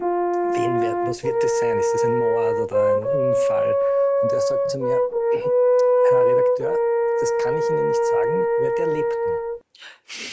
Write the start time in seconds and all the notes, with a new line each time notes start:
0.00 F4
1.23 A#4
2.71 C5
3.02 C#5
4.79 B4
5.12 A#4
5.40 B4
6.60 A#4